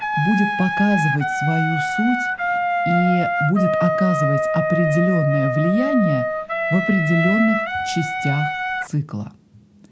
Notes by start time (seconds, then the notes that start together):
0.00 G#5
1.19 F#5
2.37 F5
3.55 D#5
6.48 E5
7.66 F#5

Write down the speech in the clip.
будет показывать свою суть и будет оказывать определенное влияние в определенных частях цикла.